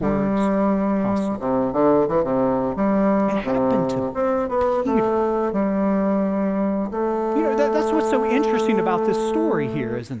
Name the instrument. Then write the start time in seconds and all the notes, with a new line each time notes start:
bassoon
0.01 G3
1.39 C3
1.72 D3
2.08 E3
2.23 C3
2.76 G3
3.43 C3
4.14 C4
4.48 B3
4.86 A3
5.52 G3
6.90 A3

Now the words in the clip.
words possible. It happened to Peter. You know, that, that's what's so interesting about this story here, isn't